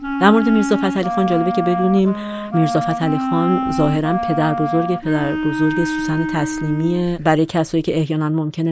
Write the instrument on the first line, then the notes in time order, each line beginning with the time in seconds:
clarinet
0.00 C#4
1.01 A#3
2.02 G#3
2.50 A#3
3.00 C4
4.01 A#3
5.02 D#4